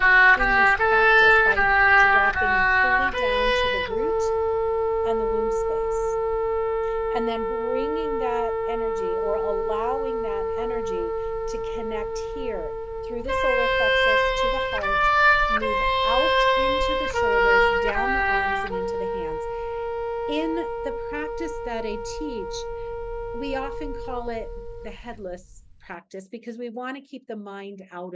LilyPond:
\new Staff \with { instrumentName = "oboe" } { \time 4/4 \tempo 4 = 77 fis'8 g'8 a'4 g'4 fis'4 | b'4 a'2.~ | a'1~ | a'1~ |
a'4 c''2 d''4 | c''2 ais'4 g'4 | ais'1~ | ais'1 | }